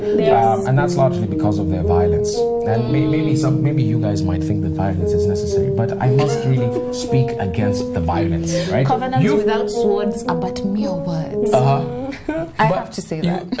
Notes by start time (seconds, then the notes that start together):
0.00 G#3
0.22 G3
0.77 F3
1.27 D#3
1.82 G#3
2.33 A#3
2.87 D#3
5.00 G#3
5.48 G3
6.04 G#3
6.27 A#3
6.56 B3
7.08 A#3
7.60 B3
8.12 E3
8.65 F#3
9.22 G#3
9.73 A#3
10.24 B3
10.80 C#4
11.30 G#3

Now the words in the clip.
Yes. Um, and that's largely because of their violence. And may, maybe some, maybe you guys might think that violence is necessary, but I must really speak against the violence, right? Covenants You- without swords are but mere words. Uh-huh. I But have to say you- that.